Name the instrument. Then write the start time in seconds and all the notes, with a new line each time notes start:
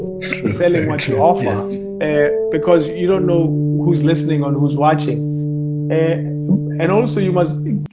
tuba
0.00 F#3
1.05 G3
2.10 A3
3.12 D3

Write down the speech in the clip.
true, selling what true. you offer yes. uh, because you don't know who's listening or who's watching. Uh, and also, you must